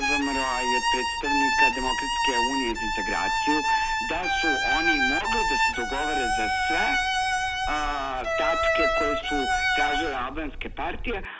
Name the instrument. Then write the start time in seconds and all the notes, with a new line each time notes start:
violin
0.00 G#5
0.21 A#5
1.24 A5
1.72 A#5
2.75 A5
4.22 G5
5.24 A5
5.73 F#5
8.23 E5
9.22 F#5